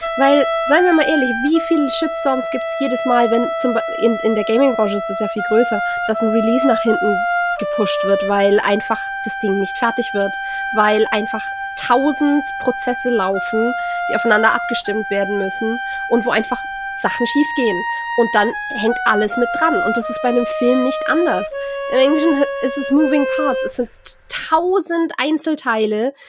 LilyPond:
\new Staff \with { instrumentName = "clarinet" } { \time 4/4 \tempo 4 = 81 e''4 g''4 e''2~ | e''2.~ e''16 f''8.~ | f''16 e''4 f''4 d''4 g''8.~ | g''1~ |
g''2 f''2 | g''2. ais''4~ | ais''4 gis''8 fis''8 f''4 dis''4~ | dis''4 cis''2 c''4 | }